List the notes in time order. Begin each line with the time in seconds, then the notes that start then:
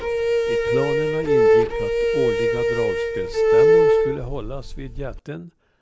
0.00 A#4
1.25 A4
1.69 A#4
3.33 A4